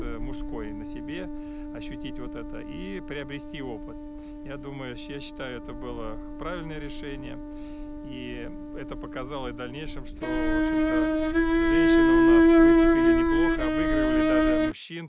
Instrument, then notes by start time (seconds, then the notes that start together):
viola
0.00 D4
10.21 D#4
11.33 E4
13.58 D#4